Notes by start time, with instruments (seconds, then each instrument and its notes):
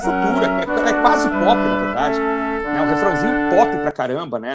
0.00 bassoon F#3, clarinet C#4, oboe A#4, flute F#5
0.33 flute E5
0.64 bassoon B3, clarinet D4, oboe F#4, flute D5
0.96 bassoon A3
1.29 bassoon G3, oboe B4, flute E5
1.96 bassoon A3, clarinet C#4, oboe A4
2.62 bassoon D3, clarinet D4, flute F#5